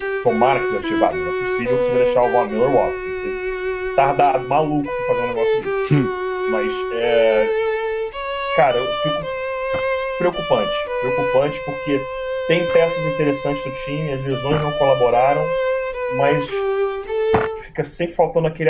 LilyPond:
\new Staff \with { instrumentName = "violin" } { \time 4/4 \tempo 4 = 109 g'8 fis'4 e'8 fis'4 b4 | g'8 fis'2.~ fis'8~ | fis'8. b'4 a'8 g'8 fis'4~ fis'16~ | fis'8. a'2 cis''4 d''16~ |
d''8. c''2 d''4 b'16~ | b'8. c''2.~ c''16~ | c''2 d''4. c''8~ | c''4 b'4 g'4 a'4 | }